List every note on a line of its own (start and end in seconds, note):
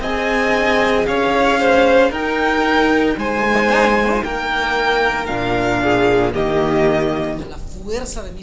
0.00 1.05 C4
0.00 2.14 G#4
0.00 1.06 D#5
0.00 1.06 G#5
1.06 2.10 C#4
1.06 1.59 C#5
1.06 2.11 F5
1.59 2.10 C5
2.10 3.16 D#4
2.10 5.27 D#4
2.10 3.16 A#4
2.10 3.18 G5
3.17 4.22 G#3
3.17 4.24 C5
3.17 4.23 G#5
4.23 5.29 A#3
4.23 5.82 A#4
4.23 5.26 G5
5.26 6.34 A#2
5.26 6.32 D4
5.26 6.31 F5
5.82 6.33 G#4
6.33 7.40 D#3
6.33 7.38 A#3
6.33 7.38 G4
6.33 7.39 D#5